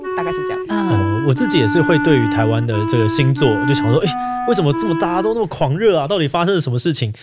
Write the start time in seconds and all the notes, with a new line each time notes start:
0.00 F#4
0.65 E4
1.33 D4
2.69 E4
3.33 D4
4.00 B3
4.68 E4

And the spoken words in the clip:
大概是这样。嗯，哦，我自己也是会对于台湾的这个星座，就想说，哎，为什么这么大家都那么狂热啊？到底发生了什么事情？